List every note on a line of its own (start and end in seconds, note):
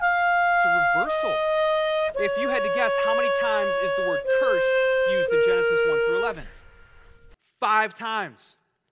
0.00 1.05 F5
1.05 2.11 D#5
2.14 4.24 C#5
4.24 5.27 C5
5.27 6.33 A#4